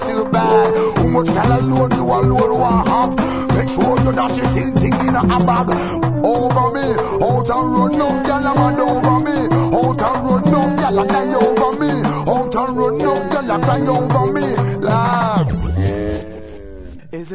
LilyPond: \new Staff \with { instrumentName = "tuba" } { \time 4/4 \tempo 4 = 127 c'4 a4 e4 c4 | f8 g8 a8 f8 c'2~ | c'2. f4 | f'8 e'8 d'8 c'8 ais8 a8 g8 ais8 |
dis'8 d'8 c'4 d'4 dis'4 | e'4 cis'4 d'4 g4 | a4 d4 b4 a8 g8 | fis8 e8 d4 g2 | }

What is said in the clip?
too bad." How much gal alone you alone want have? Make sure you dash it in thing in a bag. Over me, out and run enough gal mad over me. Out and run enough gal a die over me. Out and run enough gal a cry over